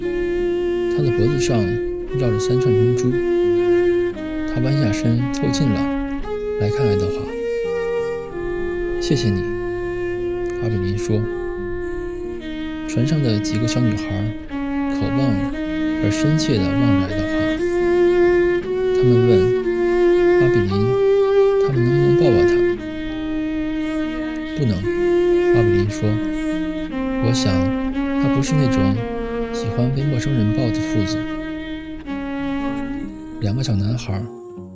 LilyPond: \new Staff \with { instrumentName = "viola" } { \time 4/4 \tempo 4 = 58 f'2 fis'4 f'4 | dis'4 cis'4 gis'4 ais'4 | f'1 | dis'2 cis'4 dis'4 |
cis'8 dis'8 f'4 fis'4 f'4 | g'4 f'4 dis'2 | f'4 dis'4 c'4 cis'8 c'8 | ais4 dis'2 cis'4 | }